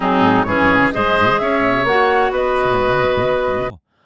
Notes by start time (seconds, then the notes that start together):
0.00 F#3 C4 D#4 G#4
0.43 E3 C#4 G#4 C#5
0.92 G#3 G#4 C5 D#5
1.38 C#4 C#5 E5
1.84 A#3 F#4 F#5
2.30 B3 B4 D#5